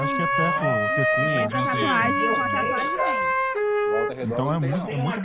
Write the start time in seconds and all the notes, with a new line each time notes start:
0.00 C#5
0.60 D#5
1.51 C#5
2.98 C5
3.55 G#4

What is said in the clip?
acho que é teco, Nossa. tecu. Da Sim. tatuagem, com a tatuagem vem. Volta redonda. Então é tem- muito- Tem uma bonito,